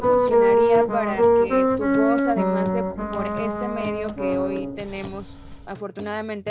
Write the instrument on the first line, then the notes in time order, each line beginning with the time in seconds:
bassoon
0.00 B3
0.29 A#3
0.87 G#3
1.16 A#3
1.49 C4
1.78 C#4
2.35 F#3
2.96 G#3
4.15 C#3